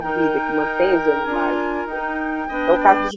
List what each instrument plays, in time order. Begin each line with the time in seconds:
0.00 bassoon D#3, clarinet D#4, oboe A#4, flute G5
0.60 bassoon D#4
1.24 bassoon D4, clarinet F4, flute G#5
1.85 bassoon D#4, clarinet D#4, flute G5
2.48 bassoon B3, clarinet D4, oboe D#5
2.80 oboe D5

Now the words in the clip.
vida, que mantêm os animais. Entendeu? Então, o caso dos